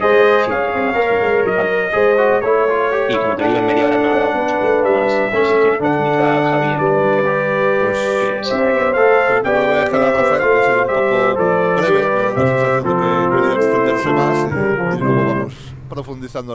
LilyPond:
<<
  \new Staff \with { instrumentName = "trumpet" } { \time 4/4 \tempo 4 = 124 dis''4 f''2 dis''4~ | dis''4 cis''2 fis''4~ | fis''2 e''2 | fis''2 d''2~ |
d''4. e''4 f''4 g''8~ | g''8 e''4 f''4 e''4 d''8~ | d''4. e''4 a'4 ais'8 | c''2 ais'4 c''4 | }
  \new Staff \with { instrumentName = "horn" } { \time 4/4 c''4 cis''2. | c''4 cis''2 a'4~ | a'4 b'2 a'4~ | a'2 b'2~ |
b'4. c''2 d''8~ | d''8 c''2.~ c''8~ | c''8 b'4 c''4 f'4. | e'4 f'4 g'8 f'8 e'4 | }
  \new Staff \with { instrumentName = "trombone" } { \time 4/4 gis'2 ais'2 | gis'8 fis'8 e'8 f'8 g'8 e'8 d'4~ | d'2. cis'4 | d'2. g'4~ |
g'2~ g'8 a'4 g'8~ | g'4. f'4 g'4 a'8~ | a'8 g'2 c'4.~ | c'4 a4 g8 f8 g4 | }
  \new Staff \with { instrumentName = "tuba" } { \time 4/4 gis4 cis'8 c'8 ais8 gis8 fis4 | gis4 a2 d'4~ | d'8 cis'8 b8 a8 g4 a4 | d2 g2~ |
g4. c'8 b8 a4 b8~ | b8 c'8 b8 a4 g4 f8~ | f8 g4 c4 f4 g8 | a4 d4 cis4 c4 | }
>>